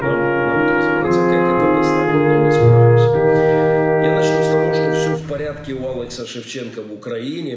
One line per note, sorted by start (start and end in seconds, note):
0.00 0.52 C#3
0.00 1.03 C#4
0.00 3.11 F4
0.00 1.03 A#4
0.52 1.04 D#3
1.03 1.56 F3
1.03 2.06 C4
1.03 3.10 G#4
1.57 2.07 D#3
2.07 2.58 D3
2.07 5.20 A#3
2.60 3.12 A#2
3.13 5.20 D#3
3.13 5.20 D#4
3.13 5.20 G4